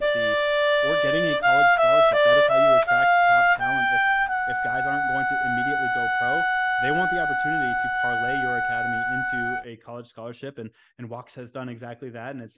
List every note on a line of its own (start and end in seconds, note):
0.00 1.42 D5
1.42 1.77 F5
1.77 2.13 E5
2.13 2.48 D5
2.48 2.84 E5
2.86 3.57 F5
3.58 4.27 G5
4.27 9.63 F#5